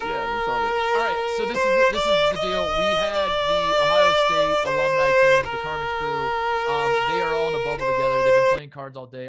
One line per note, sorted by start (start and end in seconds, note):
0.00 1.53 A#4
1.53 1.92 C5
1.94 2.33 D5
2.35 3.13 D#5
3.13 4.65 D5
4.65 5.43 C5
5.44 7.78 A#4
7.79 8.57 C5